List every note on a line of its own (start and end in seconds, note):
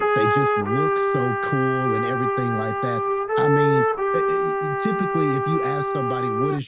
0.00 0.64 G#4
0.65 3.28 G4
3.28 3.94 A4
3.97 6.59 G4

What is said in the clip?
They just look so cool and everything like that. I mean, Eh, eh, typically, if you ask somebody, what is